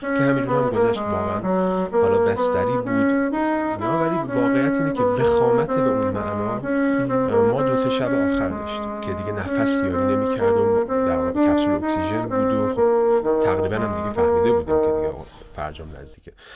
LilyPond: \new Staff \with { instrumentName = "bassoon" } { \time 4/4 \tempo 4 = 127 cis'4 b8 ais8 gis4 fis4 | ais4 b4 cis'4 dis'4 | e'4 cis'4. b8 ais4 | c'4 gis4 cis'4 c'8 ais8 |
c'4 cis'4 gis2 | cis'4 c'4 ais4 c'4 | d'4 dis'4 c'4 ais4 | dis4 gis4 ais4 dis4 | }